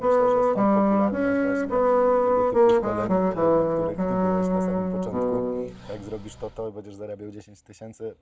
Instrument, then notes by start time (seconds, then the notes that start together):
bassoon
0.00 B3
0.55 G3
1.11 C#4
1.70 B3
2.53 A#3
2.81 G#3
3.08 F#3
3.34 E3
3.97 F#3
5.09 B2